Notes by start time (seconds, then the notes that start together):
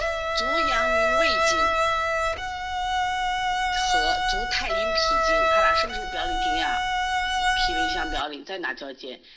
0.00 E5
2.37 F#5
4.68 E5
5.89 F#5